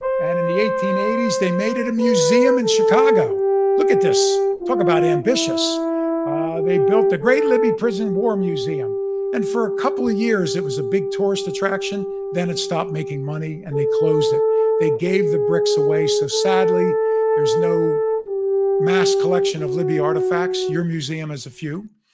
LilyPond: \new Staff \with { instrumentName = "horn" } { \time 4/4 \tempo 4 = 92 c''2. b'4 | a'4 g'2 f'4 | e'2 g'4 a'4 | g'1~ |
g'1~ | g'4 a'2 gis'4~ | gis'4 a'2. | g'2 fis'2 | }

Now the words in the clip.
And in the 1880s, they made it a museum in Chicago. Look at this. Talk about ambitious. Uh, they built the Great Libby Prison War Museum. And for a couple of years, it was a big tourist attraction. Then it stopped making money and they closed it. They gave the bricks away. So sadly, there's no mass collection of Libby artifacts. Your museum has a few.